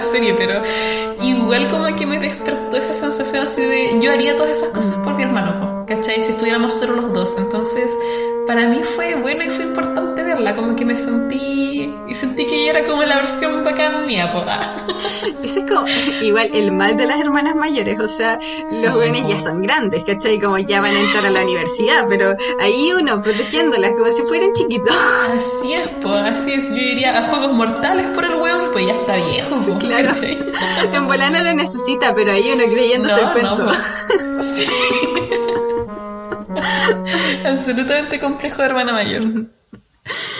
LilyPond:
\new Staff \with { instrumentName = "bassoon" } { \time 4/4 \tempo 4 = 51 ais8 a8 g4 a4 ais4 | g4 a4 ais2 | c'4 cis'4 gis8 ais8 c'4 | gis4 cis'4 d'4 dis'4~ |
dis'4. cis'8 b8 ais8 b8 gis8 | ais4 b4 cis'4 dis'8 cis'8 | b4 cis'4 fis4 b8 ais8 | gis4 cis'8 b8 ais8 gis8 fis4 | }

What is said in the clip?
serie, pero igual como que me despertó esa sensación así de, yo haría todas esas cosas mm. por mi hermano, pues, ¿cachai? Si estuviéramos solo los dos, entonces para mí fue bueno y fue importante verla, como que me sentí y sentí que ella era como la versión bacán mía, po. Ese es como igual el mal de las hermanas mayores, o sea, los jóvenes ya son grandes, ¿cachai? Como ya van a entrar a la universidad, pero ahí uno protegiéndolas como si fueran chiquitos. Así es, po, así es. Yo iría a juegos mortales por el hueón, pues ya está viejo, po, claro. En volana lo necesita, pero ahí uno creyéndose el cuento. sí. Absolutamente complejo de hermana mayor.